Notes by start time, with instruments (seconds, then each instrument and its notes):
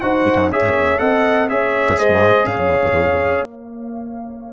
0.00 tuba D#4, trombone F#4, horn C5, trumpet F#5
0.48 tuba C#4, trombone G#4, horn C#5, trumpet E5
0.98 tuba C4, trombone A4, horn D#5, trumpet F#5
1.48 tuba C#4, trombone G#4, horn C#5, trumpet E5
1.97 tuba G#3, horn C5, trumpet D#5
2.44 tuba C#4, horn C#5, trumpet F5